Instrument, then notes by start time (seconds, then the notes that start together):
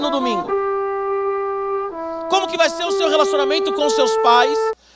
trombone
0.00 E4
0.19 F4
0.47 G4
1.90 E4
2.85 G4
3.80 A4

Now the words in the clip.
no domingo? Como que vai ser o seu relacionamento com seus pais